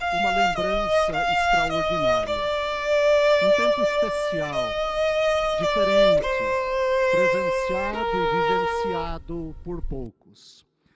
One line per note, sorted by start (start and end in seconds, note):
0.00 0.56 F5
0.56 1.12 D#5
1.13 1.69 F5
1.69 2.25 D#5
2.26 4.52 D5
4.52 5.62 D#5
5.62 6.19 D5
6.22 7.92 C5
7.93 9.06 A#4